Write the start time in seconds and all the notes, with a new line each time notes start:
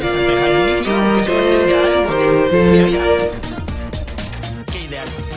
0.00 A#3 F4 D5 F5
0.83 G3 G4 A#4 D#5
1.25 A3 F4 C5
1.67 A#3 D5
1.88 A#4
2.07 D#3 G4 C5
2.49 F3 F4 A4
2.91 A#3 A#4 D5